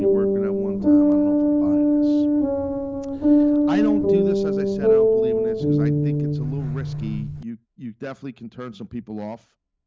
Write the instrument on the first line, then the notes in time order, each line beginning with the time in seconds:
tuba
0.00 G3
0.83 D4
2.40 C#4
3.21 D4
4.02 G3
4.81 A3
5.60 D3